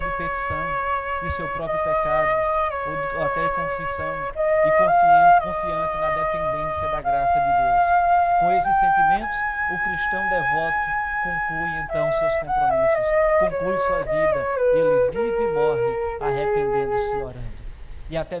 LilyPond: \new Staff \with { instrumentName = "flute" } { \time 4/4 \tempo 4 = 111 cis''2. dis''4~ | dis''4 cis''2. | dis''4 f''4 dis''2~ | dis''4 f''2. |
g''4 gis''2.~ | gis''2 e''4 fis''8 e''8 | dis''4 cis''4 dis''8 cis''8 b'4 | ais'2 gis'2 | }